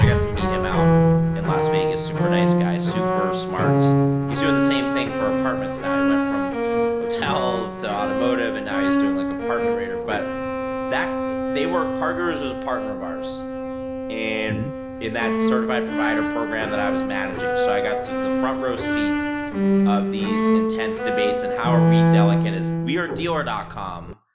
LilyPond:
\new Staff \with { instrumentName = "double bass" } { \time 4/4 \tempo 4 = 83 gis8 fis8 e4 dis4 f4 | fis4 cis4 cis'4 c'4 | cis'4 ais4 fis4 c'4 | cis'4 ais4 c'2~ |
c'1~ | c'4 a4 d'4 c'4 | b4 c'4 d'4 g4 | a4 b4 e2 | }